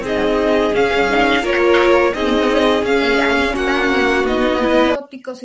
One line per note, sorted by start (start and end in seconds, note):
0.00 0.71 C4
0.00 0.73 D#4
0.00 1.41 G#4
0.00 0.75 D#5
0.73 1.08 C#4
0.73 1.42 C#4
0.73 1.45 F5
1.09 1.42 D#4
1.41 2.13 A#3
1.41 2.13 F4
1.41 2.12 A#4
1.41 2.13 C#5
2.13 2.82 C4
2.13 2.84 D#4
2.13 3.54 G#4
2.13 2.84 D#5
2.82 3.53 C#4
2.82 4.25 C#4
2.82 3.55 F5
3.54 4.24 A#3
3.54 4.60 F#4
3.54 4.26 F#5
4.24 4.94 B3
4.24 4.61 D#4
4.24 4.96 D#5
4.61 4.96 E4
4.61 4.96 B4